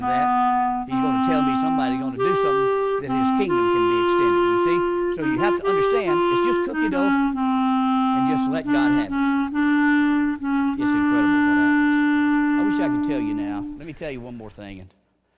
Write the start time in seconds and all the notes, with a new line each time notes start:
0.01 B3
0.87 C4
2.16 G4
3.05 C4
3.46 F4
5.18 D#4
5.36 F4
5.61 G4
6.04 F4
6.69 D#4
6.90 C#4
7.33 C4
8.63 D4
9.06 C#4
9.51 D4
10.38 C#4
10.76 D4